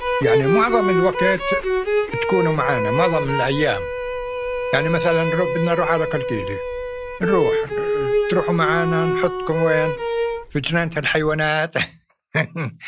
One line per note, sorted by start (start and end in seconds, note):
0.00 0.23 B4
0.23 0.43 A4
0.43 0.66 G4
0.68 1.13 F#4
1.13 1.36 B4
1.39 1.62 C#5
1.63 1.85 F#4
1.85 2.08 G#4
2.10 2.56 A#4
2.57 3.25 B4
3.25 3.49 A#4
3.49 7.20 B4
7.20 7.67 A4
7.69 8.59 G#4
8.59 9.51 F#4
9.51 9.97 B4
9.97 10.43 A#4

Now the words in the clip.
يعني معظم الوقت تكونوا معنا معظم الأيام. يعني مثلا بدنا نروح على كلكيلي نروح تروحوا معنا نحطكم وين؟ في جنينة الحيوانات.